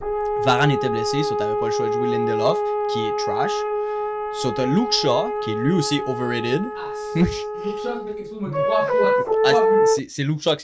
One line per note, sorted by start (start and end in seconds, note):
0.01 8.52 G#4
8.52 8.88 C#5
8.88 9.25 B4
9.27 9.99 A4